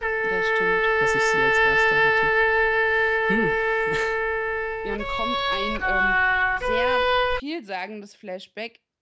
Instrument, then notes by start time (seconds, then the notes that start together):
oboe
0.01 A4
4.99 C#5
5.80 F#4
6.60 B4